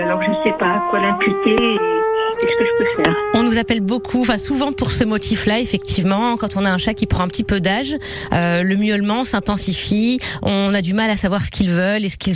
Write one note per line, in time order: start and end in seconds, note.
0.00 0.59 D#4
0.60 1.18 F4
1.18 1.75 G4
1.75 2.34 A4
2.35 2.94 A#4
2.94 3.51 G#4
3.51 11.16 G4